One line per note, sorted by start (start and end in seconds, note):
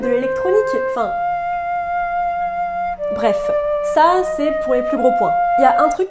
0.00 0.96 C5
0.96 2.96 F5
2.97 3.97 D5
3.97 4.96 D#5
4.96 5.96 F5